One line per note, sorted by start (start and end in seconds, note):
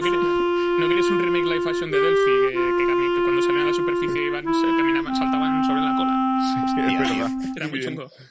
0.00 1.89 F4
1.89 2.51 G4
2.51 4.41 F4
4.42 5.04 E4
5.04 7.57 C4